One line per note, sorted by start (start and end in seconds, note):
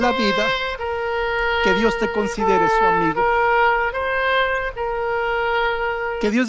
0.00 0.78 C5
0.78 2.36 A#4
2.38 3.15 A4
3.15 3.92 A#4
3.92 4.71 C5
4.76 6.32 A#4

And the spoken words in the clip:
la vida que Dios te considere su amigo. Que Dios